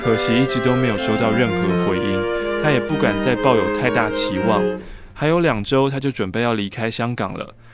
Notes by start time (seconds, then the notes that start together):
0.00 B3 G4 D5 F5
0.46 C4 C5 E5
0.69 A#3
0.94 A3 C4 F5
1.20 G3
1.43 F3 F4 A#4
1.66 A4 D#5
1.90 A#3 A#4 D5
2.39 G#3
2.89 G3 D#4 D#5
3.34 G#3 G#4 C5
3.83 A#4 C#5
4.09 C5
4.31 F#3 A#4 C5
4.53 G#4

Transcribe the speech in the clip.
可惜一直都没有收到任何回音，他也不敢再抱有太大期望。还有两周，他就准备要离开香港了。